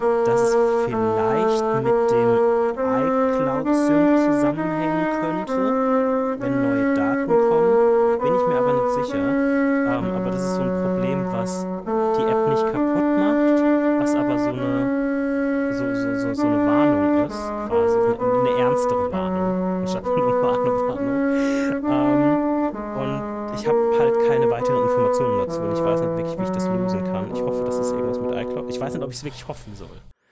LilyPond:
\new Staff \with { instrumentName = "bassoon" } { \time 4/4 \tempo 4 = 66 ais4 a4 ais4 c'4 | d'4 dis'4 c'4 cis'4 | ais4 b4 cis'4 fis4~ | fis4 a4 d'2 |
cis'2 d'4 gis8 ais8 | b4 fis4 b4 cis'4 | d'4 gis4 ais4 b4 | e4 fis4 b,2 | }